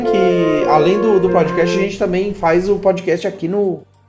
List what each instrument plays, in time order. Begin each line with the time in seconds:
0.00 tuba A3, clarinet F4, horn C5, flute F5
0.30 flute D#5
0.60 tuba A#3, flute C#5
0.94 horn A#4
1.26 tuba F3, flute C5
1.57 horn A4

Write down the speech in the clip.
Que além do, do podcast, a gente também faz o podcast aqui no,